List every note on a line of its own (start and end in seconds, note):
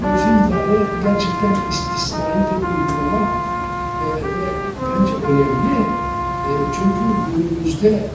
0.02 0.51 D4
0.51 1.04 G4
1.04 2.09 F4
2.12 2.61 D#4
2.61 4.19 F4
4.22 4.75 G4
4.75 5.22 C4
5.22 7.32 F4